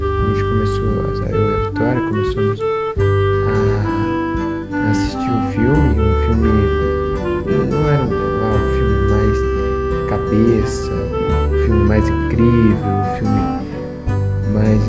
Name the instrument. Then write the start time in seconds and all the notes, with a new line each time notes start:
clarinet
0.00 G4
1.29 A4
1.72 D4
1.93 E4
2.11 F#4
2.33 G4
2.56 A4
2.95 G4
3.80 E4
4.68 D4
5.10 C4
5.52 D4
5.94 A4
6.39 G4
7.21 F4
7.44 G4
7.68 A4
8.08 G4
11.09 A4
11.49 G4
11.68 F4
11.92 E4
12.35 F4
12.77 B3
13.20 C4